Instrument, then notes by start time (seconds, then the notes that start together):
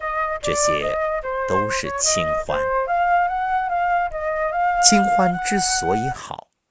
flute
0.00 D#5
0.42 D5
0.81 D#5
1.22 C5
1.83 C#5
2.03 D#5
2.48 C5
2.87 F5
3.28 F#5
3.69 F5
4.10 D#5
4.51 F5
5.32 F#5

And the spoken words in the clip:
这些都是清欢。清欢之所以好，